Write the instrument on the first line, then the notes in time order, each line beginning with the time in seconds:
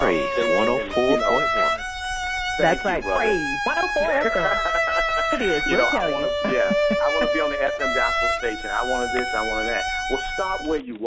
violin
0.00 C#5
0.90 D#5
1.19 E5
1.78 F#5
3.01 G#5
4.20 E5
5.39 F#5
6.00 D5
7.79 E5
8.39 F#5